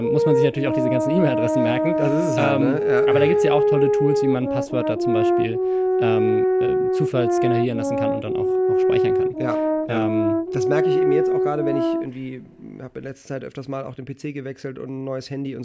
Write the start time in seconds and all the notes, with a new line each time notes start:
0.00 A#4
0.53 D#4
2.73 G#4
4.39 C#4
4.70 D#4
4.94 F4
5.47 F#4
7.12 F4
7.68 C#4
8.26 F#4
9.33 D#4
9.91 E4
10.46 F#4
11.54 E4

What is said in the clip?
Ähm, muss man sich natürlich auch diese ganzen E-Mail-Adressen merken. Das ist es halt, ähm, ne? Aber da gibt es ja auch tolle Tools, wie man Passwörter zum Beispiel ähm, äh, zufallsgenerieren lassen kann und dann auch, auch speichern kann. Ja. Ähm, das merke ich eben jetzt auch gerade, wenn ich irgendwie, habe in letzter Zeit öfters mal auch den PC gewechselt und ein neues Handy und